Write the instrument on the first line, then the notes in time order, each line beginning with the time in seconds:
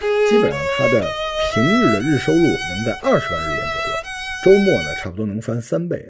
violin
0.01 G#4
0.51 C#5
1.02 D#5
1.51 E5
2.00 F#5
3.04 E5
4.03 F#5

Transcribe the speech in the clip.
基本上它的平日的日收入能在二十万日元左右，周末呢差不多能翻三倍。